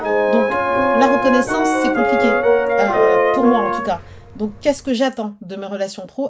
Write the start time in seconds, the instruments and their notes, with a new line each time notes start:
0.00 tuba G#3, trombone D#4, horn C5, trumpet G#5
0.49 tuba C#4, trombone F4, horn C#5
0.75 tuba C4
0.96 tuba A#3
1.21 tuba C#4, horn C5
1.47 tuba D#4, trombone F#4, horn A#4, trumpet F#5
1.72 horn C5
1.94 tuba C#4, trombone G#4, horn C#5, trumpet F5
2.20 tuba B3
2.42 tuba A#3, trombone A#4, trumpet F#5
2.69 trumpet F5
2.88 trombone F4, horn C5, trumpet D#5
2.94 tuba A3
3.36 tuba A#3, horn A#4
3.43 trumpet C#5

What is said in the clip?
Donc la reconnaissance, c'est compliqué. Euh, pour moi en tout cas. Donc, qu'est-ce que j'attends de mes relations pro?